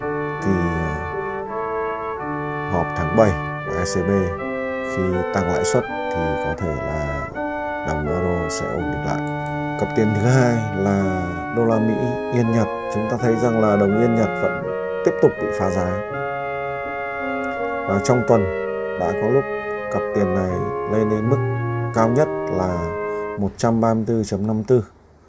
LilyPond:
<<
  \new Staff \with { instrumentName = "trumpet" } { \time 4/4 \tempo 4 = 82 d''2 cis''4 d''4~ | d''2 e''4 fis''4 | g''4 e''4 fis''4 e''4 | fis''1 |
gis''2 fis''4 f''4 | dis''2 f''2~ | f''4 e''8 dis''2~ dis''8 | cis''2. c''4 | }
  \new Staff \with { instrumentName = "horn" } { \time 4/4 a'1~ | a'4 b'4 c''2 | b'4 a'2.~ | a'1 |
gis'4 cis''8 c''8 ais'8 c''8 cis''4~ | cis''4 c''4 cis''2~ | cis''2. c''4 | gis'4 g'8 f'8 g'4 gis'4 | }
  \new Staff \with { instrumentName = "trombone" } { \time 4/4 fis'2 e'4 fis'4~ | fis'4 g'2 a'4 | d'4 e'4 d'4 cis'4 | d'2. fis'4 |
dis'4 f'4 fis'4 gis'4 | ais'4 gis'2. | cis'4 ais'4 gis'4. fis'8 | f'4 cis'4 dis'2 | }
  \new Staff \with { instrumentName = "tuba" } { \time 4/4 d8 e8 fis8 g8 a4 d4~ | d4 g4 c'4 b8 a8 | b4 cis'4 d'4 a4 | d2. d'4 |
c'4 ais4 dis4 f4 | fis4 gis4 cis4 cis'8 c'8 | ais8 gis8 g4 gis2 | cis4 ais,4 dis4 gis4 | }
>>